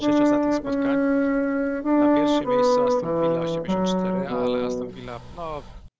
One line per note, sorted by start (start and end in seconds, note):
0.00 0.61 D4
0.63 1.83 C#4
1.83 2.44 D4
2.44 3.02 B3
3.02 3.63 E3
3.67 4.26 F#3
4.26 4.87 B2